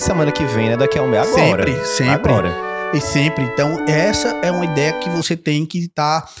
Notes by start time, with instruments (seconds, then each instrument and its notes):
0.00 tuba B3, trombone D4, horn F#4, trumpet B4
0.39 horn G#4
0.73 tuba A3, trombone E4, horn A4, trumpet C#5
1.50 tuba G#3, horn B4, trumpet B4
2.24 tuba F#3, trombone F#4, horn A4, trumpet C#5
2.62 trumpet D5
2.98 tuba C#4, trombone E4, trumpet E5
3.76 tuba D4, trombone D4, trumpet F#5
4.47 tuba B3, horn B4, trumpet G5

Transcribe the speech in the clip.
Semana que vem, né? Daqui a um mês. Agora. Sempre, sempre. Agora. E sempre. Então, essa é uma ideia que você tem que estar